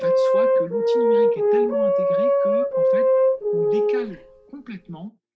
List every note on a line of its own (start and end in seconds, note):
0.00 0.67 C5
0.70 1.36 A#4
1.36 1.69 G#4
1.69 2.70 C#5
2.71 3.38 C5
3.40 4.08 G#4